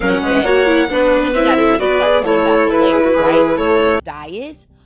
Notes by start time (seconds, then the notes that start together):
0.00 F#3 C#4 A#4 F#5
0.21 G#3 B4
0.43 A#3 F#4 C#5
0.65 E4
0.89 B3 D4 B4
1.33 C4 E4 E5
1.56 A4
1.79 B3 F#4 B4 D5
2.01 G#4
2.23 A3 E4 A4 C#5
2.67 E4 B4
2.90 G#4
3.04 F#4
3.14 E3 G#4
3.55 A3 A4 C#5